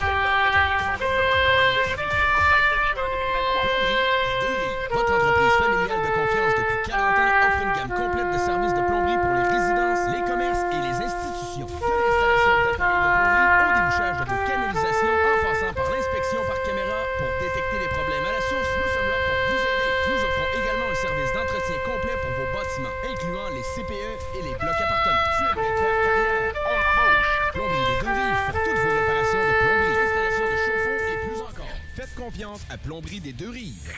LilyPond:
\new Staff \with { instrumentName = "oboe" } { \time 4/4 \tempo 4 = 61 g'4 c''4 d''4 c''4~ | c''4 ais'4 a'4 g'4 | f'1 | ais'4 f'4. g'8 a'4 |
c''1~ | c''1~ | c''4 e''4 a'4 d''4 | c''8 g'8 a'2. | }